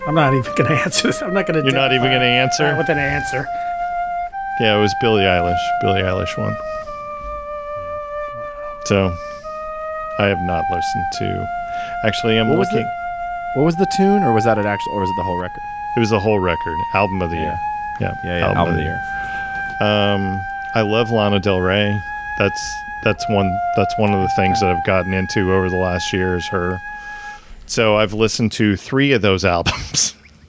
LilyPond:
\new Staff \with { instrumentName = "flute" } { \time 4/4 \tempo 4 = 70 c''8 d''8 dis''4 f''4 g''4 | f''4 g''4 f''4 dis''4 | d''2. dis''4 | g''4 f''2. |
g''4 ais''4 gis''4 ais''4 | gis''4 g''2.~ | g''4 gis''2 f''4 | g''4 gis''2. | }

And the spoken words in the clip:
I'm not even going to answer this. I'm not going to. You're not even gonna answer? with an answer. Yeah, it was Billie Eilish. Billie Eilish won. Yeah. Wow. So I have not listened to. Actually, I'm What was looking. the What was the tune, or was that an actual, or was it the whole record? It was the whole record, album of the Yeah. year. Yeah, Yeah, yeah. Album, of the year. Um, I love Lana Del Rey. That's that's one that's one of the things that I've gotten into over the last year is her. So I've listened to three of those albums.